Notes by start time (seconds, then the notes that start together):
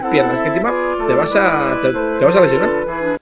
0.00 C4 E4 A4 F#5
0.33 E5
0.63 B3 F4 G#4 D5
0.98 A3 A4
1.27 G#3 E4 B4
1.92 A3 C5
2.22 F3 F4 A4
2.51 D3 B4
2.85 E3 E4 G#4
3.01 D4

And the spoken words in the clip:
pierdas, es que encima te vas a, te, vas a lesionar.